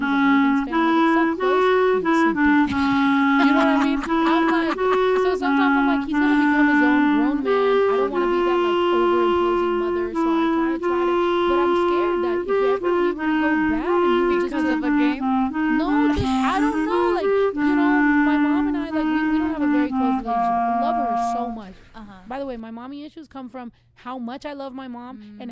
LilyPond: \new Staff \with { instrumentName = "clarinet" } { \time 4/4 \tempo 4 = 89 cis'4 e'4 fis'4 e'8 d'8 | cis'2 e'4 fis'4 | cis'4 d'2 g'4 | f'2. e'4 |
f'2~ f'8 g'8 f'8 dis'8~ | dis'8 f'4 dis'8 d'8 c'8 dis'8 d'8 | c'8 d'16 dis'16 f'8 g'8 d'2 | dis'4 d'8 c'8 ais2 | }